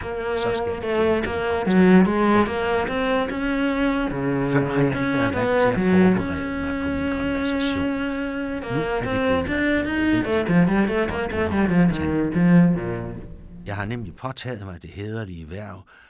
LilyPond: \new Staff \with { instrumentName = "cello" } { \time 4/4 \tempo 4 = 146 ais2 a4 ais4 | fis4 gis4 ais4 c'4 | cis'2 cis2 | cis'4 b4 fis4 cis'4~ |
cis'1~ | cis'4 ais4 c'4 d'4 | dis'4 a8 f8 g8 a8 ais8 a8 | g8 f8 dis4 f4 ais,4 | }